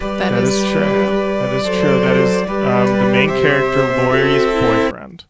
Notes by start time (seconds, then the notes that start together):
0.00 G3 G4 B4 D5
1.63 F#3 A4 C5
2.47 G3 G4 B4
3.27 C3 C5 E5
4.08 C4 F#4 A4
4.53 E4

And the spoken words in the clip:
That That is, is true. true. That is true. That is um, the main character, Lori's boyfriend,